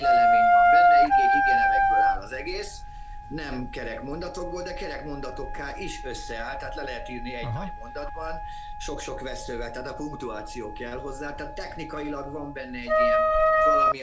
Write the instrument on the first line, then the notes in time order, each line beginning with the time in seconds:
flute
0.00 F5
1.09 G5
2.16 G#5
12.87 D#5